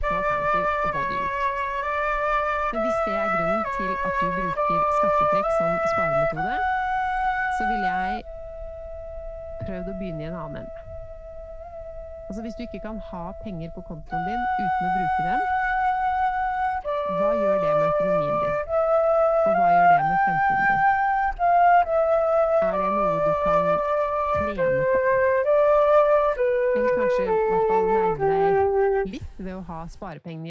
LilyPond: \new Staff \with { instrumentName = "flute" } { \time 4/4 \tempo 4 = 66 d''4 cis''4 d''4 e''4 | cis''4 d''4 e''4 fis''4~ | fis''4 e''2.~ | e''2.~ e''8 fis''8~ |
fis''2~ fis''8 d''4.~ | d''8 e''4 f''8 g''4. f''8 | e''4 d''2 c''4 | d''4 b'4 a'4 g'4 | }